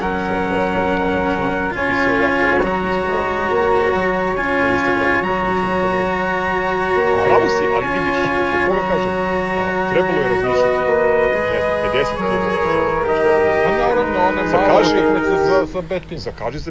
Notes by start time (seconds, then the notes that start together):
0.00 F#3 C#4 A#4 F#5
1.70 C#4 F4 C#5 G#5
2.62 F#3 F#4 A#5
3.06 G#3
3.49 A#3
3.93 F#3
4.35 C#4 F4 G#5
5.21 F#3 F#4 A#5
6.94 A#3
7.81 C#4 F4 G#5
8.67 F#3 F#4 A#5
10.43 B3 B4 D#5
10.86 A#3
11.32 G#3 G#4
12.16 F#3 A#4 C#5
12.63 E3
13.03 D#3 G4 D#5
13.90 G#3 D#4 B4
14.35 G#4
14.79 D#3 A#4
15.22 G4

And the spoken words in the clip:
smo se oprostili zvanično. Napisao je jako lepo pismo, on ili njegov menadžer na Instagramu, preporučujem da pogledam. U pravu si, ali vidiš, zbog toga kažem, a, trebalo je razmišljati, ne znam, 50 klubova je trenutno u Sloveniji Pa naravno, one Zakaži- utakmice za, za B tim. Zakaži za